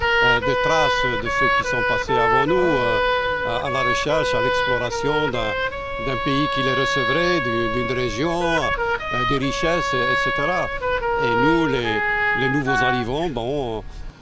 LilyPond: \new Staff \with { instrumentName = "oboe" } { \time 4/4 \tempo 4 = 147 ais'4 b'2 cis''4 | b'4 a'4 b'2~ | b'4 cis''4 b'2 | ais'4 c''4 cis''2~ |
cis''1~ | cis''8 b'8 cis''8 ais'8 dis''4 cis''4~ | cis''2~ cis''8 b'8 ais'4~ | ais'4 gis'2 fis'4 | }